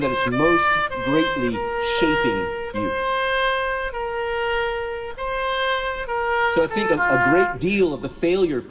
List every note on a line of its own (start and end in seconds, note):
0.00 0.30 C5
0.31 0.90 D5
0.90 1.50 C5
1.53 2.73 A#4
2.73 3.92 C5
3.92 5.13 A#4
5.17 6.07 C5
6.07 6.67 A#4
6.69 6.96 A4
6.96 7.57 F4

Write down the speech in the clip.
that is most greatly shaping you. So I think a, a great deal of the failure of